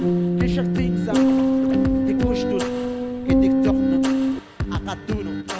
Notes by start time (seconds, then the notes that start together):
0.00 F3
1.11 C4
2.17 B3
3.26 C4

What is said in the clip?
Kishak Tingsa, Tikushtu, Kit Tiktornu, akatunu,